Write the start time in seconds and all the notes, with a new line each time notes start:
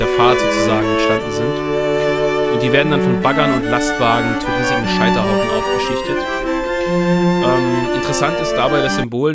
0.00 B3 F#4 B4 D5
0.22 A3
0.39 G#3 E4
0.80 A3 A4 C#5
1.19 D3 F#4 D5
2.82 F#3
3.21 A3 C#4 E5
3.61 D4 F#5
4.02 C#4
4.42 B3 B4 G5
4.61 C#5
4.82 F#3 D5 A5
5.22 G3 G4 A#5
5.43 A3
5.64 B3
5.82 C4 C5
6.04 D4 F4
6.15 G5
6.24 E4 G4
6.42 C4 E4 A5
6.64 F4
6.86 F3
7.45 F4
7.65 E4
7.83 D4 D5
8.04 C4
8.26 A#3
8.44 A3
8.64 A#3 E4 G5
8.86 G3 D4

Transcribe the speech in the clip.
der Fahrt sozusagen entstanden sind. Und die werden dann von Baggern und Lastwagen zu riesigen Scheiterhaufen aufgeschichtet. Ähm, interessant ist dabei das Symbol,